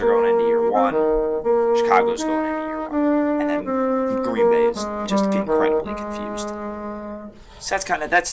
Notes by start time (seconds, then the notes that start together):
0.00 A#3
0.73 C4
0.89 D#3
1.43 A#3
2.17 D#4
2.90 D4
3.64 C4
4.35 A#3
4.75 G#3
5.08 G3
5.45 D#3
5.84 G#3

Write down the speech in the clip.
are going into year one. Chicago's going into year one. And then Green Bay is just incredibly confused. So that's kind of, that's,